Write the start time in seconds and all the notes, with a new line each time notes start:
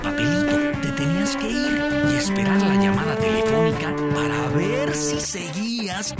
0.02 D4
0.73 C#4
1.51 D4
2.23 G3
2.99 A3
3.73 D3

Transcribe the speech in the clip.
papelito. Te tenías que ir y esperar la llamada telefónica para ver si seguías